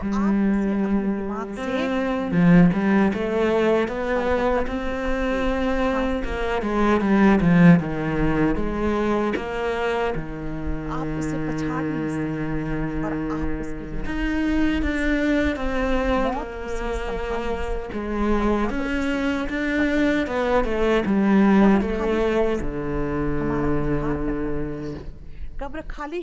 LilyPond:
\new Staff \with { instrumentName = "cello" } { \time 4/4 \tempo 4 = 77 g2 c'4 f8 g8 | a4 b4 c'2 | ais8 gis8 g8 f8 dis4 gis4 | ais4 dis2.~ |
dis2 dis'4 d'4 | c'4 ais2 gis4 | cis'4 d'4 b8 a8 g4 | a4 d2. | }